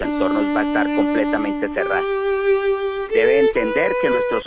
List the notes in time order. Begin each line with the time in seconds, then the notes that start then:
0.01 D4
1.76 G4
3.09 A4
3.53 B4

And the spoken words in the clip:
entornos va a estar completamente cerrada. Debe entender que nuestros